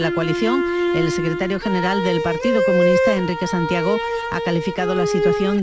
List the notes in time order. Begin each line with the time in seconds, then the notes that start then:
0.00 F4
1.60 A#4
2.40 C5
3.17 A#4
4.78 G#4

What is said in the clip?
la coalición, el secretario general del Partido Comunista, Enrique Santiago, ha calificado la situación